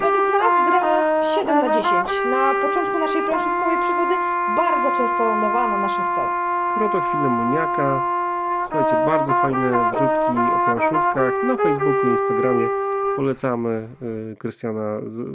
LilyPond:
\new Staff \with { instrumentName = "trombone" } { \time 4/4 \tempo 4 = 145 g'4 f'4 dis'4. d'8 | dis'8 f'8 g'2. | f'1~ | f'1~ |
f'1~ | f'4 dis'4. f'8 g'8 f'8 | dis'4 f'4 dis'8 f'8 g'4 | gis'8 g'2.~ g'8 | }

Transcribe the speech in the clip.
Według nas gra 7 na 10. Na początku naszej planszówkowej przygody bardzo często lądowała na naszym stole. Krotochwile Muniaka. Słuchajcie, bardzo fajne wrzutki o planszówkach na Facebooku i Instagramie. Polecamy y, Krystiana.